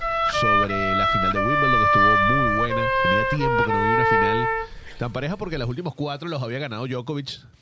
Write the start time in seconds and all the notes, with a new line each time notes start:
0.00 E5
0.32 D5
0.68 E5
1.34 D5
2.69 C5
3.39 A#4
3.67 A4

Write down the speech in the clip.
sobre la final de Wimbledon, que estuvo muy buena. Tenía tiempo que no vi una final tan pareja porque los últimos cuatro los había ganado Djokovic,